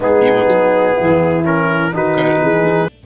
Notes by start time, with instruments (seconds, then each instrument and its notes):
0.00 tuba G#3, trombone B3, horn D#4, trumpet G#4
0.47 tuba F#3
0.95 tuba E3, horn E4
1.44 trombone C#4, trumpet A#4
1.92 tuba D#3, trombone D#4, horn F#4, trumpet B4
2.41 tuba E3, horn G#4